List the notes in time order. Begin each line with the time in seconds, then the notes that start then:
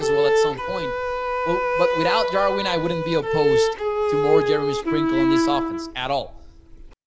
0.00 A4
0.57 B4
3.21 A4
3.78 G#4
4.84 E4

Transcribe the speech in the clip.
as well at some point. But but without Jarwin, I wouldn't be opposed to more Jeremy Sprinkle on this offense at all.